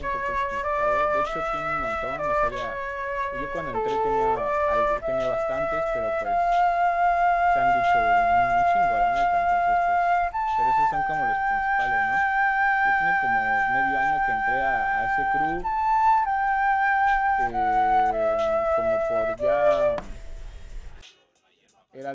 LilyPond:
\new Staff \with { instrumentName = "flute" } { \time 4/4 \tempo 4 = 96 cis''4 d''4 e''4. d''8 | cis''2 a'4 d''4 | e''2 f''2~ | f''1~ |
f''8 a''4 g''2~ g''8~ | g''1~ | g''4 a''4 g''2 | fis''4 e''2 d''4 | }